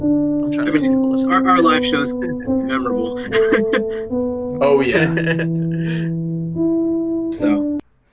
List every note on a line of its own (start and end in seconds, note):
0.00 0.80 D4
0.80 1.62 C4
1.62 2.44 B3
2.46 2.87 C4
2.87 3.28 B3
3.30 4.10 A3
4.10 4.92 B3
4.92 6.55 E3
6.55 7.37 E4
7.39 7.80 D4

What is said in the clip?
I'm trying to I mean, make people listen. Our, our live show's memorable. oh yeah so